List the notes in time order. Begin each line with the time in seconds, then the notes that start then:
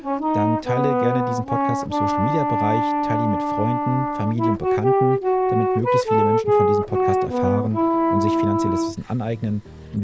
0.00 C#4
0.19 D#4
0.63 B3
1.43 C#4
1.87 D4
4.35 E4
4.59 F#4
4.79 G4
5.19 F#4
5.83 B4
6.04 A4
6.43 G#4
6.89 F#4
7.27 B3
7.70 E4